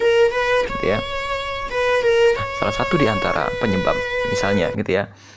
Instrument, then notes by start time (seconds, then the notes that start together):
viola
0.00 A#4
0.31 B4
0.68 C#5
1.70 B4
2.02 A#4
2.35 C#5
3.39 B4